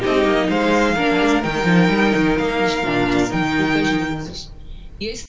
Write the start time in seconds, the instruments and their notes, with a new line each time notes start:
0.00 cello C4, viola D#4, violin G4 D#5
0.24 cello A#3
0.48 cello G#3, violin C5 F5
0.94 cello A#3, viola D4, violin A#4
1.42 cello D#3, viola D#4, violin G5
1.65 cello F3
1.88 cello G3
2.15 cello D#3
2.37 cello A#3, violin F5
2.82 cello A#2, viola D4
3.29 cello D#3, viola D#4, violin G5